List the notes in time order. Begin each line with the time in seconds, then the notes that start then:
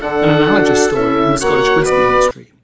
0.00 D3 D4 A4 F#5
0.45 D4 F#4
0.93 C#4 E4 E5
1.39 A#3 F#4 C#5 F#5
1.82 B3 B4 D5